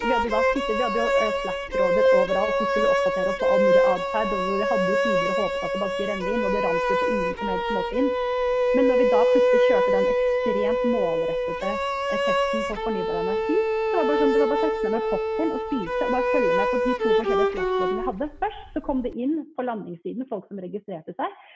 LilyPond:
\new Staff \with { instrumentName = "violin" } { \time 4/4 \tempo 4 = 106 ais'8 c''8 cis''2 c''4 | cis''2 c''4 cis''4~ | cis''2. b'4~ | b'4 ais'4 b'2~ |
b'1~ | b'8 cis''2 a'4.~ | a'1 | b'2 a'8 g'8 fis'4 | }